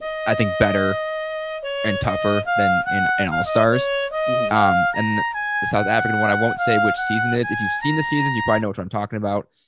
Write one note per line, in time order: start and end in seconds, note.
0.01 1.62 D#5
1.62 2.03 C#5
2.03 2.45 D#5
2.45 2.84 F5
2.84 3.26 F#5
3.30 3.45 F5
3.45 3.66 D#5
3.70 4.10 C#5
4.10 4.51 D#5
4.52 4.93 F5
4.93 5.33 A#5
5.33 5.74 G#5
5.75 6.57 F#5
6.57 6.95 F5
6.95 7.37 F#5
7.41 7.80 G#5
7.80 8.62 A#5